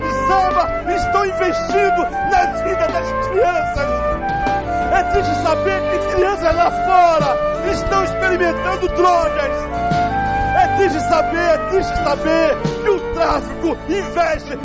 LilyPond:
\new Staff \with { instrumentName = "flute" } { \time 4/4 \tempo 4 = 143 c''4 d''8 e''8 f''4 e''4 | f''4 g''4 e''4 c''4 | f''4 d''4 g''4 f''4~ | f''4 d''2 e''4 |
f''4 d''4 e''2 | c''4 d''2 f''4 | g''2 f''4 dis''4 | f''4 d''4 ais'2 | }